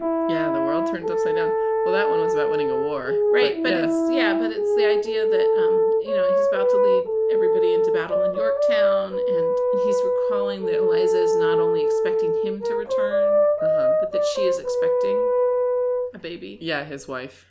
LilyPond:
\new Staff \with { instrumentName = "horn" } { \time 4/4 \tempo 4 = 119 e'2 a'2~ | a'2 gis'4 e'4~ | e'4 gis'4 a'2 | cis''4 b'4 a'2 |
d''8 cis''8 d''4 b'2~ | b'4 a'2.~ | a'4 ais'8 c''8 d''4 dis''4 | d''8 c''8 b'2. | }